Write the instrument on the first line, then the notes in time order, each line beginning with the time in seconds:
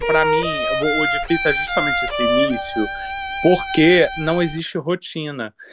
violin
0.01 A#4
0.42 D#5
0.82 F5
1.27 G5
1.67 F5
2.10 D5
2.49 G5